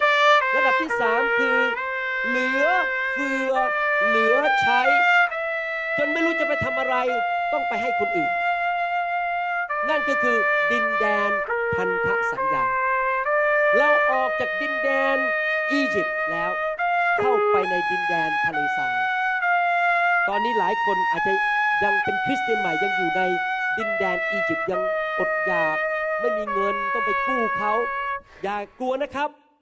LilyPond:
\new Staff \with { instrumentName = "trumpet" } { \time 4/4 \tempo 4 = 68 d''8 c''8 ais'4 c''2 | d''4 g''8 f''8 e''2 | f''2. d''4~ | d''4 ais'4 c''4 d''4 |
dis''2. f''8 gis'8 | gis''4 fis''4 f''4 ais''4 | gis''4 fis''2 e''4 | dis''2 cis''2 | }